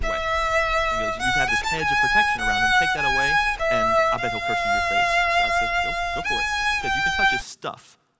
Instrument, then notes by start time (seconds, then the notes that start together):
violin
0.02 E5
1.19 F#5
1.47 G#5
1.63 A5
1.79 G#5
2.38 F#5
2.97 G#5
3.59 E5
4.17 F5
6.23 G#5
6.82 G5